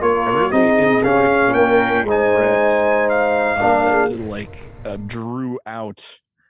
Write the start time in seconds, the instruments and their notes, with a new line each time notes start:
0.00 tuba A#3, trombone F4, horn A#4, trumpet C#5
0.51 tuba C4, trombone D#4, horn G#4, trumpet D#5
1.03 tuba C#4, trombone C#4, trumpet F5
1.53 tuba A#3, horn A#4, trumpet G5
2.03 tuba G#3, trombone D#4, horn C5
2.10 trumpet G#5
3.09 trumpet F5
3.58 tuba A#3, trombone D4, horn A#4
3.89 horn G#4